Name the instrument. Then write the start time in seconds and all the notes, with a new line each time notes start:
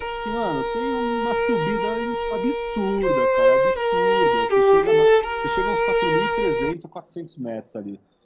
violin
0.00 A#4
3.02 C5
3.75 A#4
4.50 G4
4.86 A4
5.23 A#4